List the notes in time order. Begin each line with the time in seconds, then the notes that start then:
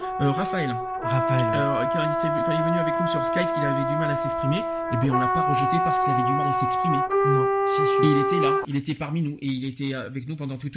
0.00 F#4
1.01 E4
5.11 F#4
7.10 G4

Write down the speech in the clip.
Raphaël, Raphaël. quand, il s'est- quand il est venu avec nous sur Skype, qu'il avait du mal à s'exprimer, eh bien on l'a pas rejeté parce qu'il avait du mal à s'exprimer. non, c'est sûr. Et il était là, il était parmi nous et il était avec nous pendant toute